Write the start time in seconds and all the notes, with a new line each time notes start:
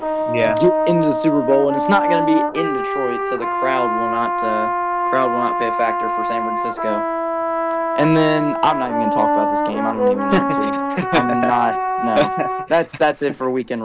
0.00 D#4
1.67 D4
2.55 G4
3.41 F4
6.76 E4
8.88 D4
9.73 C#4
9.95 B3
10.15 C#4
11.00 F#4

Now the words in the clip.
Yeah. get into the Super Bowl, and it's not going to be in Detroit, so the crowd will not uh, crowd will not pay a factor for San Francisco. And then I'm not even going to talk about this game. I don't even want to. I'm not. No, that's that's it for weekend